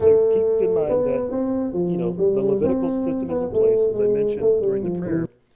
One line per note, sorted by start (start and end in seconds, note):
0.00 0.87 A3
0.88 1.30 B3
1.30 1.73 C4
1.73 2.17 F3
2.18 2.62 G3
2.63 3.28 C4
3.28 3.50 B3
3.53 3.93 A3
3.93 4.36 G#3
4.40 4.60 A3
4.60 4.82 G3
4.83 5.04 F3
5.06 5.26 E3